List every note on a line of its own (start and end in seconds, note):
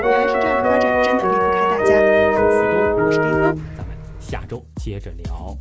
0.00 0.60 A#3
0.00 1.79 F#4
0.00 0.88 C#5
0.00 0.32 F#5
0.33 0.62 E5
0.62 1.20 B3
0.62 1.22 D#5
0.92 1.19 B4
1.19 1.79 F#3
1.19 2.66 A#4
1.19 1.77 C#5
1.77 2.35 G3
1.77 3.56 D#4
1.77 2.36 D#5
2.35 2.94 G#3
2.35 2.95 B4
2.67 3.26 G#4
2.97 3.55 D#3
2.97 3.56 A#4
3.26 3.56 G4